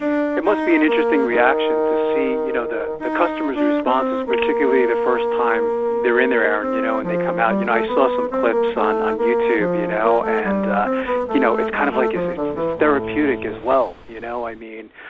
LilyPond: \new Staff \with { instrumentName = "bassoon" } { \time 4/4 \tempo 4 = 141 d'4 dis'4 ais4 dis4~ | dis2. dis'4~ | dis'16 d'8. c'4 ais2~ | ais2.~ ais8 c'8~ |
c'8 f4 g8 a8 b4 c'8 | ais8 a4 ais4 f4 ais8 | a8 g4 c'8 b8 a4 gis8 | a8 f8 d8 e8 a,2 | }